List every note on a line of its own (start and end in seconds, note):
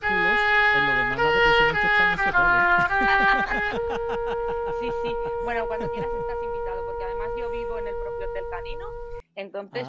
0.02 1.17 G#4
1.17 1.73 A#4
1.73 2.16 G#4
2.17 2.31 G4
2.32 2.88 F4
2.88 3.46 G4
3.49 3.74 G#4
3.74 9.20 A#4